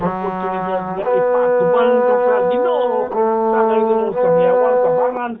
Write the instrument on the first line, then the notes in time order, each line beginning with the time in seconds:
trombone
0.00 F#3
1.04 B3
3.13 A3
4.12 B3